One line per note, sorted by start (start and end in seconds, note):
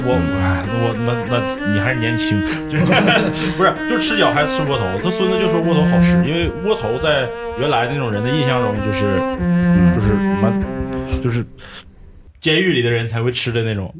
0.00 0.62 C#4
0.66 0.95 C4
0.95 1.26 A#3
1.27 1.58 C4
1.58 1.89 D4
1.89 2.51 D#4
2.51 3.76 D#3
3.76 4.06 D#4
4.06 4.36 D4
4.36 4.67 C4
4.67 4.98 A#3
5.01 5.63 A3
5.63 6.25 F3
6.27 8.13 A#3
8.13 8.76 B3
8.76 9.38 C4
9.38 9.99 F3
9.99 10.62 G3
10.64 11.26 C3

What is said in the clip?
我嗯。哎我那那你还是年轻，就是不是就是吃饺还是吃窝头？他孙子就说窝头好吃，因为窝头在原来那种人的印象中就是，嗯。就是什么就是监狱里的人才会吃的那种。